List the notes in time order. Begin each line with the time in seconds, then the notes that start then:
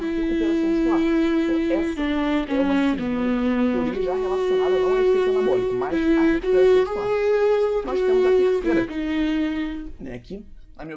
0.00 E4
1.96 D4
2.47 C#4
2.98 B3
3.93 F#4
5.90 E4
6.42 F#4
6.85 G#4
7.88 F#4
8.63 E4
8.88 D#4